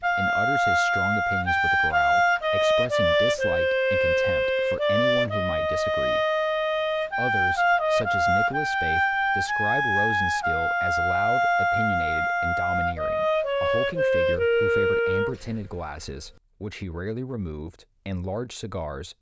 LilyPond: \new Staff \with { instrumentName = "clarinet" } { \time 4/4 \tempo 4 = 125 f''2. g''4 | f''4 dis''4 d''4 c''4~ | c''2 d''4 dis''4~ | dis''2~ dis''8. g''4 f''16~ |
f''16 dis''8 f''4 g''2 gis''16~ | gis''4.~ gis''16 f''2~ f''16~ | f''2. dis''4 | cis''4 c''4 ais'2 | }